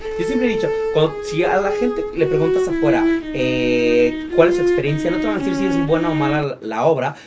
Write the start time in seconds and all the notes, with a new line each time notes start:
0.00 A4
1.07 G#4
2.18 F#4
2.69 E4
3.21 D#4
4.30 F4
4.85 D#4
5.38 C#4
5.87 D#4